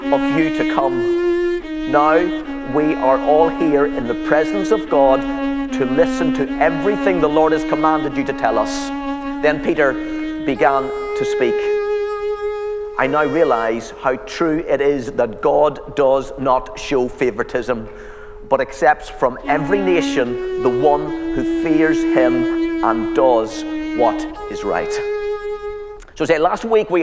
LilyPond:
\new Staff \with { instrumentName = "viola" } { \time 4/4 \tempo 4 = 74 cis'8 dis'8 f'4 dis'4 cis'4~ | cis'4 dis'4 cis'4 c'4 | cis'4 dis'4 cis'2 | dis'4 gis'2. |
ais'4 gis'2.~ | gis'1 | cis'4 fis'4 e'2~ | e'4 dis'4 gis'2 | }